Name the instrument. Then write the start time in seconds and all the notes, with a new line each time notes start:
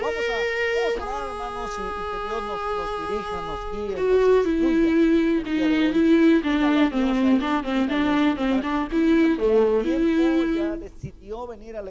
viola
0.00 A#4
0.99 G#4
3.96 F#4
4.44 E4
5.46 D#4
5.93 E4
6.43 D4
6.91 C4
7.40 D4
7.63 C4
7.88 D4
8.36 C4
8.63 D4
8.91 E4
9.38 A3
9.84 E4